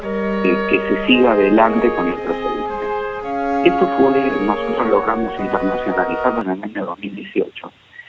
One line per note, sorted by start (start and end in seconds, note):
0.00 1.06 G3
0.00 1.07 A#4
0.00 1.08 C#5
0.00 2.15 D#5
1.06 1.60 G#3
1.06 4.82 G#4
1.06 1.63 C5
1.63 2.16 A#3
1.63 2.15 C#5
2.15 2.69 C4
2.15 2.69 D#5
2.15 3.23 G#5
2.69 3.22 G#3
2.69 3.22 C5
3.22 4.29 C#4
3.22 5.37 C#5
3.22 4.30 F5
4.30 5.38 A#3
4.30 5.37 C#5
4.85 6.41 F#4
5.37 6.41 B3
5.37 5.90 B4
5.37 6.41 D#5
5.90 6.41 A#4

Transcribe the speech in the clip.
que, que se siga adelante con el procedimiento. Esto fue, nosotros logramos internacionalizarlo en el año 2018,